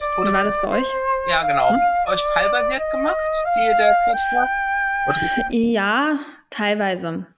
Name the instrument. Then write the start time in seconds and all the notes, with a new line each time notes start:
flute
0.00 D5
0.71 C5
1.40 F5
2.06 D5
2.76 D#5
3.44 F5
4.12 G5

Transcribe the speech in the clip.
Wie war das bei euch? Ja, genau. Hm? Ist bei euch fallbasiert gemacht, die, der Zertifikat? Ja, teilweise.